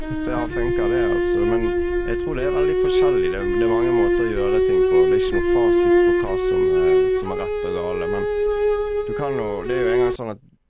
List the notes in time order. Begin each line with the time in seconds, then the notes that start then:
0.00 D#4
0.49 F4
2.38 F#4
3.39 F4
4.35 F#4
5.30 F4
6.27 F#4
7.24 G#4
9.65 F#4